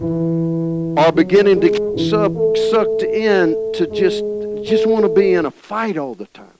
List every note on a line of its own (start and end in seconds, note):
0.00 1.13 E3
1.13 1.52 F#3
1.54 1.93 G#3
1.96 2.34 E3
2.34 3.89 A3
3.89 4.66 G#3
4.66 5.44 A3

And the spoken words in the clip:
are beginning to get suck, sucked in to just, just want to be in a fight all the time,